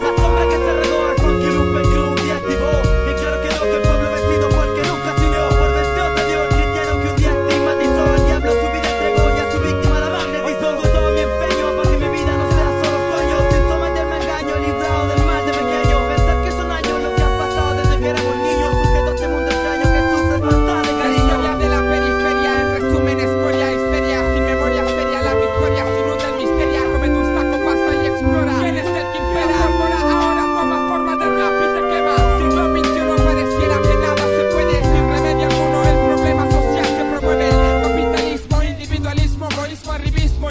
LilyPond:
<<
  \new Staff \with { instrumentName = "violin" } { \time 4/4 \tempo 4 = 50 cis''2 dis''2 | f''2 cis''4 f''4 | dis''2 cis''2 | f''2 fis''4 a''4 |
g''4 fis''4 g''4 e''4~ | e''2 g''2 | a''2 g''8 f''8 dis''4 | d''4 c''2 f''4 | }
  \new Staff \with { instrumentName = "flute" } { \time 4/4 ais'8 c''8 cis''2 c''4 | cis''2 gis'4 cis''4~ | cis''4 c''4 gis'2 | cis''2. b'4~ |
b'8 c''8 d''2 c''4~ | c''1~ | c''4 d''2~ d''8 c''8~ | c''8 b'8 g'2 c''8 ais'8 | }
  \new Staff \with { instrumentName = "clarinet" } { \time 4/4 f'4 gis'4 ais'4 gis'4~ | gis'2 f'4 ais'4~ | ais'4 gis'8 fis'8 f'2 | gis'2 fis'2 |
e'4 a'4 g'2~ | g'4 a'4 g'8 f'8 g'8 e'8 | f'2 g'4. gis'8~ | gis'8 g'16 f'16 e'4. d'8 c'4 | }
  \new Staff \with { instrumentName = "tuba" } { \time 4/4 ais4 f4 fis4 gis4 | cis2 cis'8 c'8 ais8 gis8 | fis4 gis4 cis2 | cis'4 b4 ais4 b4 |
e'4 d'8 c'8 b4 c'4~ | c'8 b8 a4 e'8 d'8 e'8 c'8 | f'8 e'8 d'8 c'8 b4 c'4 | g4 c4 c'8 ais8 a4 | }
>>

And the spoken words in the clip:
La sombra que se regó al funky loop en crew un día activó. Bien claro quedó que el pueblo vencido fue el que nunca se unió. Por vencido se dio el cristiano que un día estigmatizó. Al diablo su vida entregó y a su víctima la magnetizó. Hoy pongo todo mi empeño para que mi vida no sea solo sueño. Sin someterme a engaño, librado del mal de pequeño. Pensar que son años lo que han pasado desde que éramos niños. Sujeto a este mundo extraño que sufre falta de La cariño. historia de la periferia, en resumen, escoria, histeria. Sin memoria seria, la victoria se inunda en misteria. Comete un saco, pasa y explora. ¿Quién es el que impera? La pólvora ahora toma forma de rap y te quema. Siglo XXI pareciera que nada se puede. Sin remedio alguno, el problema social que promueve el capitalismo, individualismo, egoísmo, arribismo.